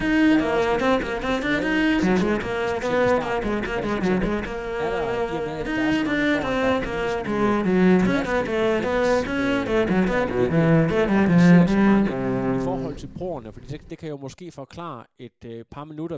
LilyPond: \new Staff \with { instrumentName = "cello" } { \time 4/4 \tempo 4 = 149 dis'4 ais4 c'8 ais8 c'8 d'8 | dis'4 fis8 gis8 ais4 b4 | ais8 gis8 ais8 gis8 fis8 gis8 ais4~ | ais2 dis'4 d'4 |
c'4 ais4 gis4 fis4 | cis'8 b8 a4 b4 cis'4 | a8 fis8 b8 b,8 e4 a8 g8 | f4 g4 c2 | }